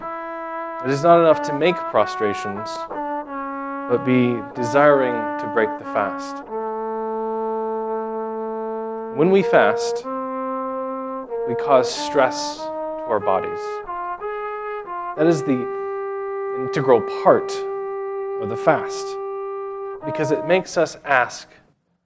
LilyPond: \new Staff \with { instrumentName = "trombone" } { \time 4/4 \tempo 4 = 93 e'2 d'8 e'8 fis'4 | e'8 d'8 cis'2 d'4~ | d'4 cis'4 a2~ | a2~ a8 ais4 c'8~ |
c'4. ais4 d'4 dis'8~ | dis'8 gis'4 f'8 gis'4 f'8 g'8~ | g'1~ | g'2. dis'4 | }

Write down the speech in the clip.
It is not enough to make prostrations, but be desiring to break the fast. When we fast, we cause stress to our bodies. That is the integral part of the fast because it makes us ask,